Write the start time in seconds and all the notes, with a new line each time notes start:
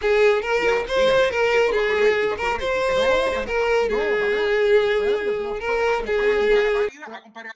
0.01 G#4
0.42 A#4
0.88 C5
1.30 A#4
1.71 G#4
2.37 A#4
2.59 C5
3.46 A#4
3.88 G#4
5.60 A#4
6.06 G#4